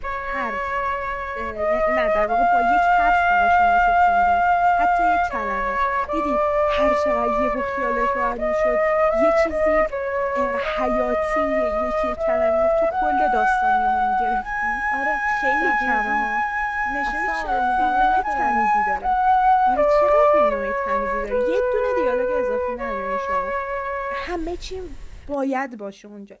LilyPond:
\new Staff \with { instrumentName = "flute" } { \time 4/4 \tempo 4 = 79 cis''2 dis''4 f''4~ | f''2. cis''4 | d''2 cis''4 dis''4 | e''8 dis''8 cis''4 dis''2 |
e''4 fis''2 gis''4~ | gis''2. fis''4 | gis''4 fis''4 d''4 cis''4 | b'2 cis''2 | }